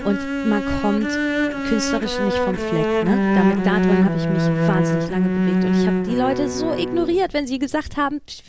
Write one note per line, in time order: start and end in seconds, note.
0.00 1.01 C#4
1.01 1.51 D4
1.51 2.02 C#4
2.03 2.54 B3
2.56 3.06 A3
3.06 3.57 G3
3.57 4.06 F#3
4.06 5.08 E3
5.10 6.08 F#3
6.08 7.10 B2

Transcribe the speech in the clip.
und man kommt künstlerisch nicht vom Fleck, ne? Damit da drin habe ich mich wahnsinnig lange bewegt und ich habe die Leute so ignoriert, wenn sie gesagt haben,